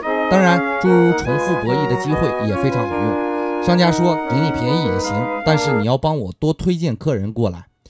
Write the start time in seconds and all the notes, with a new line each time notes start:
0.00 C4 D#4 G#4 D#5
0.43 C#4 F5
0.84 A#3 A#4 F#5
1.05 D#4
1.24 G#3 F4 B4 G#5
1.64 F#3 F#4 A#4 A#5
2.07 B3 D#5 G#5
2.46 C#4 F4 C#5
2.68 B4
2.88 D4 A#4
3.78 D#4 F#5
4.24 C#4
4.62 B3 B4
4.82 A#3
5.02 G#3 F5
5.41 A#3 D4 A#4
5.62 G#4